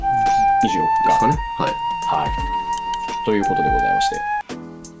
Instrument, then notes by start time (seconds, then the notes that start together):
flute
0.00 G5
0.66 A5
1.36 A#5
3.40 G5
4.08 G#5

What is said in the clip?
24日ですかね。はい。はい。ということでございまして。